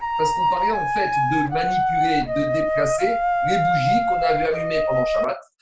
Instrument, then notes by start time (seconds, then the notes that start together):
flute
0.00 A#5
0.72 G#5
1.49 F#5
2.25 D#5
2.98 F5
4.49 D#5